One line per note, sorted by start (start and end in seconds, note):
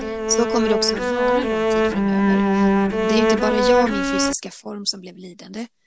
0.00 0.97 A3
0.98 1.42 B3
1.42 1.90 A3
1.93 2.90 G3
2.91 3.38 A3
3.38 3.86 B3
3.88 4.33 C#4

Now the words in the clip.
så kommer det också vara en lång tid framöver. Och det är inte bara jag och min fysiska form som blev lidande,